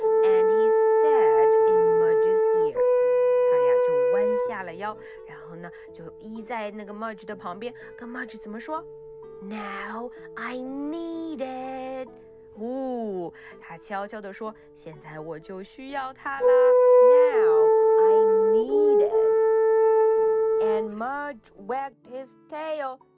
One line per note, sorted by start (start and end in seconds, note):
0.00 2.73 A4
2.75 4.57 B4
4.57 16.38 A4
16.40 17.31 B4
17.31 18.67 A4
18.68 19.10 G#4
19.10 20.92 A4